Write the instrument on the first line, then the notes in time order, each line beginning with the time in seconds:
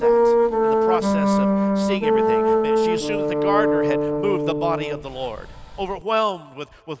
bassoon
0.00 A#3
0.49 A3
1.00 G3
2.00 A3
2.99 D3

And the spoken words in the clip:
that in the process of seeing everything. She assumed that the gardener had moved the body of the Lord, overwhelmed with, with